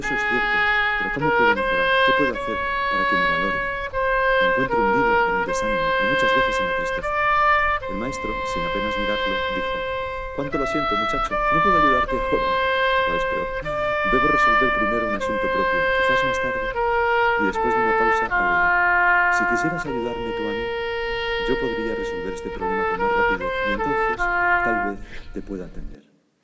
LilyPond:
\new Staff \with { instrumentName = "oboe" } { \time 4/4 \tempo 4 = 77 gis'4. ais'8 c''4 cis''4~ | cis''4 c''4 ais'4 c''4~ | c''4 d''4 c''2~ | c''4. e''4 d''4 c''8~ |
c''4. d''2 c''8~ | c''4. ais'4 a'4 f'8~ | f'4. ais'2~ ais'8~ | ais'4 a'8 ais'8 c''8 a'8 f'4 | }